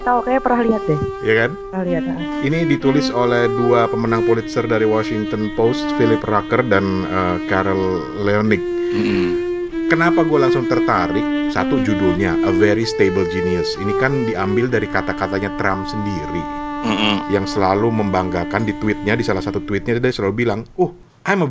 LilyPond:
\new Staff \with { instrumentName = "viola" } { \time 4/4 \tempo 4 = 96 g'2. c'8 d'8 | e'8 c'8 g'4. f'8 dis'4~ | dis'4 d'4 dis'2~ | dis'4. f'2 e'8~ |
e'8 f'8 e'8 d'4 c'8 d'8 e'8~ | e'8 a'4. g'8 a'8 fis'8 d'8~ | d'1~ | d'1 | }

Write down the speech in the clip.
Tahu, kayak pernah lihat deh. Ya kan? Pernah lihat. ah. Ini ditulis oleh dua pemenang Pulitzer dari Washington Post, Philip Rucker dan eh, Carol Leonig. Mm-mm. Kenapa gue langsung tertarik? Satu judulnya A Very Stable Genius. Ini kan diambil dari kata-katanya Trump sendiri Mm-mm. yang selalu membanggakan di tweetnya di salah satu tweetnya dia selalu bilang, "Oh, I'm a